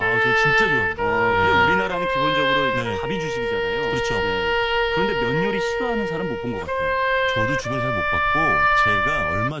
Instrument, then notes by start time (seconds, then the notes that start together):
oboe
0.00 A4
0.97 A#4
1.90 C5
2.84 A#4
6.67 C5
7.63 D5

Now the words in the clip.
아, 저 진짜 좋아합니다. 어, 근데 네. 우리나라는 기본적으로 네. 밥이 주식이잖아요. 그렇죠. 네. 그런데 면 요리 싫어하는 사람 못본것 같아요. 저도 주변에 잘못 봤고 제가 얼마